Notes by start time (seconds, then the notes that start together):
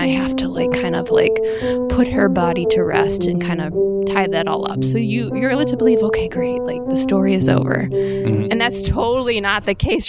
0.00 C4
0.56 B3
1.07 A3
1.60 B3
2.11 C4
2.39 B3
2.62 A3
2.92 G3
3.18 F3
3.73 G3
4.74 C3
5.30 C4
5.54 B3
5.78 A3
6.34 B3
6.85 C4
7.39 C3
7.90 G3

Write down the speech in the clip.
I have to like kind of like put her body to rest and kind of tie that all up. So you you're led to believe okay great like the story is over. Mhm. and that's totally not the case.